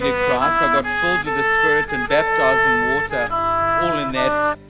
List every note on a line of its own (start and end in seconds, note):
0.00 0.39 B3
0.39 0.81 E4
0.83 1.25 G#4
1.25 1.87 A4
1.88 2.08 G#4
2.08 3.09 A4
3.09 3.29 G#4
3.29 4.12 E4
4.15 4.55 D4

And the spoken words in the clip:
to Christ. I got filled with the Spirit and baptized in water all in that